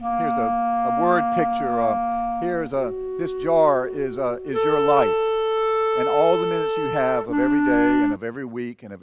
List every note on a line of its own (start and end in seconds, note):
0.00 2.72 A#3
2.72 4.52 F#4
4.52 7.25 A4
7.28 8.16 D4